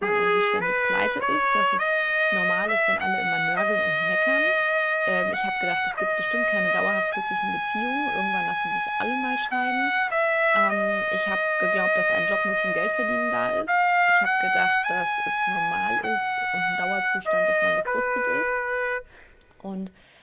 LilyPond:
\new Staff \with { instrumentName = "trumpet" } { \time 4/4 \tempo 4 = 101 gis'4 b'4 cis''4 dis''4~ | dis''8 e''8 fis''4 dis''2~ | dis''4 fis''4 dis''2 | gis''1 |
fis''4 e''4 dis''2~ | dis''2. f''4 | fis''4 gis''2 fis''4~ | fis''4 dis''4 b'2 | }